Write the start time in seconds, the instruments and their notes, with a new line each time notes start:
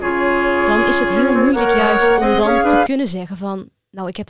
0.00 bassoon C#3, clarinet F4, oboe G#4, flute C#5
1.10 bassoon C#4
1.33 bassoon C4
1.52 bassoon A#3, clarinet A#4, oboe C#5, flute F#5
1.77 bassoon G#3
1.99 bassoon A#3
2.20 bassoon C4, clarinet G#4, oboe D#5
2.42 bassoon C#4, oboe C#5, flute F5
2.63 bassoon D4, oboe B4